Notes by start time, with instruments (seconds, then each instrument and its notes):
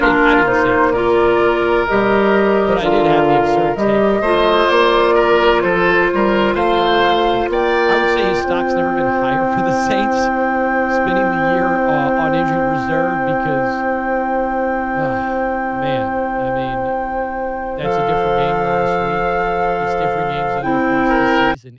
0.00 bassoon A#3, clarinet D4, oboe F4, flute A#4
0.46 clarinet D#4, flute C5
0.92 clarinet F4, oboe A#4, flute D5
1.87 bassoon G3, clarinet G4, flute D#5
2.79 bassoon D3, clarinet F4, flute F5
3.76 bassoon G3, clarinet G4, flute D#5
4.21 bassoon A3, clarinet F4, oboe C5
4.69 bassoon A#3, flute D5
5.14 oboe A#4
5.61 bassoon F3, oboe A4, flute C5
6.13 bassoon G3, oboe A#4
6.54 bassoon A3, oboe C5, flute F5
7.48 bassoon A#3, oboe D5, flute G5
8.44 bassoon C4, oboe C5
9.38 clarinet E4
17.82 bassoon F3, clarinet A4, flute F5
20.62 bassoon C4, clarinet E4, flute G5
21.08 oboe A#4